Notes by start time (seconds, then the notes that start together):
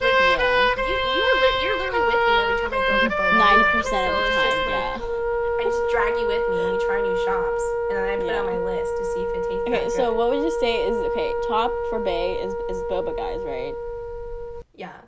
0.00 C5
0.38 B4
0.77 C5
1.92 A#4
2.71 C5
3.09 D5
3.84 C5
4.99 A#4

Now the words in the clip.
Like Yeah, you, you were li- you're literally with me every time I go get boba. ninety anyway, percent so of the it's time. just, like, yeah. I just drag you with me and we try new shops, and then I put it on my list to see if it tastes. Okay, so what would you say is okay? Top for Bay is is Boba Guys, right? Yeah,